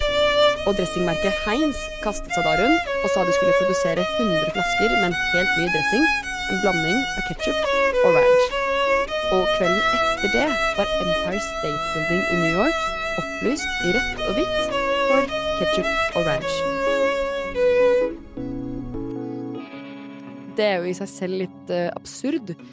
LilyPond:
\new Staff \with { instrumentName = "violin" } { \time 4/4 \tempo 4 = 106 d''4 dis''2. | f''4 cis''2 dis''4 | f''4 fis''4 gis''4 fis''4~ | fis''4 dis''8 cis''8 b'4 cis''4 |
dis''4 e''4 fis''8 e''8 dis''4 | e''1 | fis''4 dis''4 cis''4 dis''4 | e''8 dis''8 cis''2 b'4 | }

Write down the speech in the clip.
Og dressingmerket Heinz kastet seg da rundt og sa de skulle produsere 100 flasker med en helt ny dressing, en blanding av ketsjup og ranch. Og kvelden etter det var Empire State Building i New York opplyst i rødt og hvitt for ketsjup og ranch. Det er jo i seg selv litt uh, absurd,